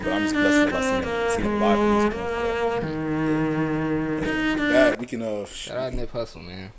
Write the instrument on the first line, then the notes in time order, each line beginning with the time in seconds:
cello
0.02 D#4
0.34 D4
0.70 C4
1.03 A#3
1.42 G#3
2.11 A#3
2.82 D#3
4.25 D#4
4.58 D4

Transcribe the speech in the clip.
But I'm just blessed if I seen him seen him live at least once, bro. Mm-hmm. Yeah. But yeah, with that, we can uh, Shout out Nip Hussle, man.